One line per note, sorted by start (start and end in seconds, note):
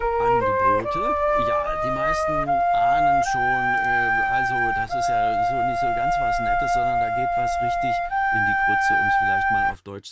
0.00 0.40 A#4
0.41 0.81 C5
0.83 1.64 D5
1.64 2.45 D#5
2.45 3.24 F5
3.24 4.86 G5
4.89 8.09 F5
8.09 9.71 G5